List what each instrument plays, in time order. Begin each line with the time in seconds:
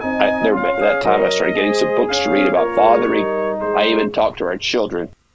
0.00 tuba C4, trombone D#4, horn D#5, trumpet G#5
0.51 tuba C#4, trombone F4, horn C#5, trumpet F5
0.80 trombone G#4
1.03 tuba F#3, trombone A#4, trumpet D#5
1.53 tuba G#3, trombone G#4, horn C5
2.07 tuba C#4, horn C#5, trumpet F5
2.33 tuba C4
2.54 tuba A#3, horn F4, trombone A#4, trumpet C#5
2.84 tuba G#3
3.07 tuba G3, trombone D#4, horn A#4
3.58 tuba G#3, horn G#4, trumpet C5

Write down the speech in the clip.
I, there, that time I started getting some books to read about fathering. I even talked to our children.